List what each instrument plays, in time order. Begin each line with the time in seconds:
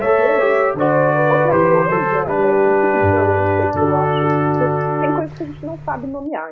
0.00 tuba A3, trombone A4, horn C#5, trumpet E5
0.39 trombone G4
0.73 tuba D3, trombone F#4, horn C5, trumpet D5
1.14 horn B4
1.51 tuba E3, trombone G4, trumpet C5
1.88 tuba F#3, horn A4, trombone A4
2.25 tuba G3, trombone D4, horn G4, trumpet B4
3.01 tuba G2
3.74 tuba D3, horn F#4, trumpet A4